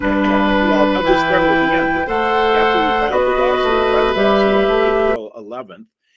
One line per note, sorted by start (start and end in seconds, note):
0.00 1.02 G3
0.00 1.02 D4
0.00 1.02 B4
0.00 2.06 B4
1.02 2.05 E3
1.02 2.06 E4
1.02 2.08 G5
2.06 3.10 A3
2.06 3.09 A4
2.06 3.10 C5
2.06 3.10 F#5
3.09 3.62 B3
3.09 4.12 F#4
3.09 5.16 B4
3.09 4.13 D#5
3.62 4.14 A3
4.14 4.66 G3
4.14 5.16 G4
4.14 5.16 E5
4.67 5.16 A3